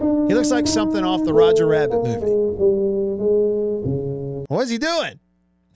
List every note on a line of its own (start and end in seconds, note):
0.00 0.64 D4
0.64 1.28 D#4
1.32 1.90 A3
1.90 2.20 A#3
2.20 2.52 G#3
2.58 3.19 G3
3.19 3.82 G#3
3.84 4.46 C#3